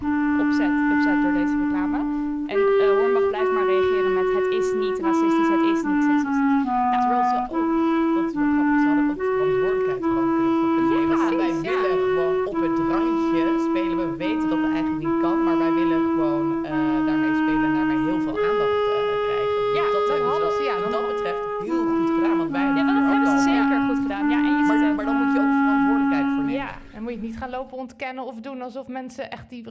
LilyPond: \new Staff \with { instrumentName = "clarinet" } { \time 4/4 \tempo 4 = 72 d'2. g'4 | fis'2 e'4 d'8 cis'8 | b4 e'4 d'4 fis'4 | e'2 fis'4 e'4~ |
e'4 dis'4 e'2 | dis'2 gis'2~ | gis'2 e'4 cis'4~ | cis'4 d'4 cis'2 | }